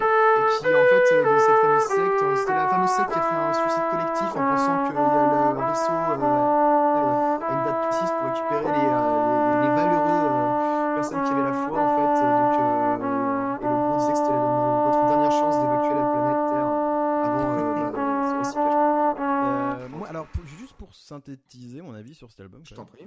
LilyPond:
\new Staff \with { instrumentName = "trombone" } { \time 4/4 \tempo 4 = 97 a'4 b'4 a'4 g'4 | fis'4 e'2 cis'4 | d'4 e'4 d'2 | e'2 d'2~ |
d'2 cis'4 d'4~ | d'4 cis'4 d'2~ | d'1~ | d'4 cis'4 d'4 cis'4 | }